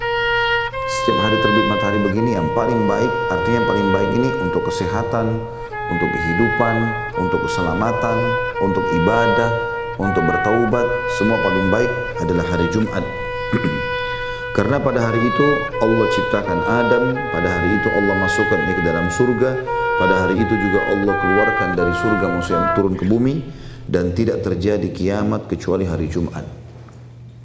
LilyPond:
\new Staff \with { instrumentName = "oboe" } { \time 4/4 \tempo 4 = 84 ais'4 c''2 ais'4~ | ais'1 | gis'2 ais'4 b'4 | ais'2 fis'4 b'4~ |
b'4 ais'4 b'2~ | b'4 cis''4 b'4 ais'4 | gis'2.~ gis'8 ais'8~ | ais'8 gis'4 g'4 f'4 e'8 | }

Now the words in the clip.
Setiap hari terbit matahari begini yang paling baik artinya yang paling baik ini untuk kesehatan untuk kehidupan untuk keselamatan untuk ibadah untuk bertaubat semua paling baik adalah hari Jumat. Karena pada hari itu Allah ciptakan Adam pada hari itu Allah masukkannya ke dalam surga pada hari itu juga Allah keluarkan dari surga manusia turun ke bumi dan tidak terjadi kiamat kecuali hari Jumat.